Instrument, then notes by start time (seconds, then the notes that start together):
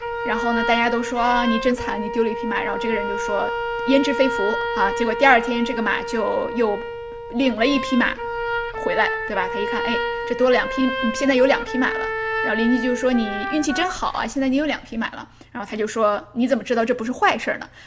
oboe
0.00 A#4
1.15 C5
1.75 A#4
7.57 C5
8.16 A#4
8.73 A4
9.32 A#4
10.49 C5
11.36 A#4
11.66 A4
13.10 G4
13.67 F#4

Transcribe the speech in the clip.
然后呢大家都说啊你真惨，你丢了一匹马，然后这个人就说焉知非福啊，结果第二天这个马就又。领了一匹马回来，对吧？他一看，哎，这多两匹，现在有两匹马了。然后邻居就说：“你运气真好啊，现在你有两匹马了。”然后他就说：“你怎么知道这不是坏事呢？”